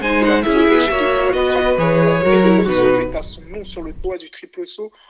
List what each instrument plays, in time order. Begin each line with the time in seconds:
0.00 cello G#3, viola D#4, violin C5 G#5
0.24 violin F#5
0.42 cello C#4, viola E4, violin G#4 E5
0.68 cello B3
0.89 cello A#3, viola F#4, violin C#5
1.32 cello B3, violin B4 D#5
1.77 cello E3, viola G#4, violin C#5
2.21 cello F#3, viola F#4, violin A#4
2.43 viola E4
2.64 cello B2, viola D#4, violin F#4 B4